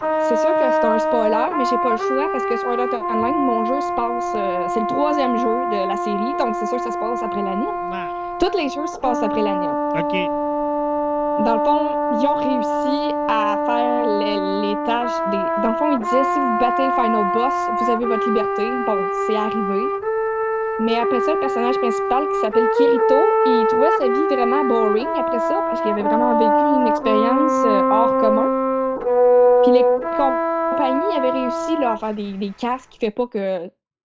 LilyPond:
\new Staff \with { instrumentName = "trombone" } { \time 4/4 \tempo 4 = 60 dis'4. f'8 g'4 f'4~ | f'1~ | f'4 d'2.~ | d'2. e'4 |
f'2 g'2 | a'4 g'4. a'16 ais'16 a'4 | g'4 e'4 d'4 c'4~ | c'4 b4 e'2 | }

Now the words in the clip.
c'est sûr que c'est un spoiler, mais j'ai pas le choix parce que Sword Art Online, mon jeu se passe. euh, c'est le troisième jeu de la série, donc c'est sûr que ça se passe après l'anime. Tous les jeux se passent après l'anime. OK. Dans le fond, ils ont réussi à faire le- les tâches des. Dans le fond, ils disaient si vous battez le final boss, vous avez votre liberté. Bon, c'est arrivé. Mais après ça, le personnage principal qui s'appelle Kirito, il trouvait sa vie vraiment boring après ça parce qu'il avait vraiment vécu une expérience euh, hors commun. Puis les compagnies avaient réussi à faire des, casques qui fait pas que